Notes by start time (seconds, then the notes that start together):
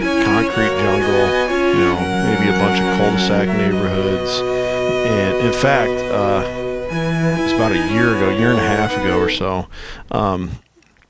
0.00 C#4 E4 C#5 G#5
0.50 A#3 F#4 F#5
0.77 G#5
1.01 B3 D#5
1.47 C#4 F4 C#5
1.74 F#5
1.95 F#3 C#4 A#4
3.44 F#4 E5
3.70 B4 D#5
3.93 B2
6.88 E3 E4 G#5
7.36 E4
7.64 D#4
7.88 C#4 C#5
8.11 B3
8.37 A3 F#5
8.85 B3 D#4 B4
9.10 A4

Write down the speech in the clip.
concrete jungle, you know, maybe a bunch of cul-de-sac neighborhoods, and in fact, uh, it was about a year ago, year and a half ago or so." Um,